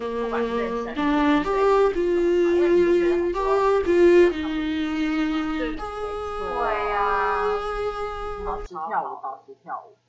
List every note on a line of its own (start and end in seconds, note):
0.00 0.95 A#3
0.96 1.44 D4
1.44 1.92 G4
1.94 3.34 F4
3.34 3.82 G4
3.86 4.31 F4
4.31 5.75 D#4
5.78 8.66 G#4